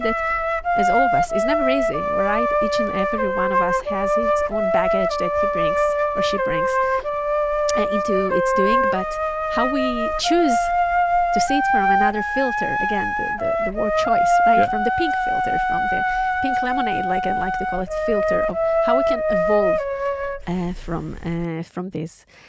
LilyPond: \new Staff \with { instrumentName = "flute" } { \time 4/4 \tempo 4 = 94 e''4 f''4 e''4 d''4~ | d''4 c''4 d''4 e''4 | d''2 c''4 d''4~ | d''4 c''4 dis''2 |
f''2 g''4 gis''4~ | gis''4 e''8 dis''8 f''4 fis''4~ | fis''1 | dis''4 e''4 dis''4 cis''4 | }